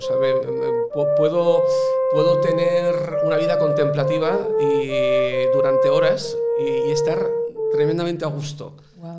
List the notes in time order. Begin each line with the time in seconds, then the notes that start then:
0.00 C5
0.44 A#4
0.90 D5
1.34 C5
3.10 D5
4.00 C5
4.21 A#4
4.42 A4
4.88 D5
5.31 C5
6.21 A#4
7.55 A4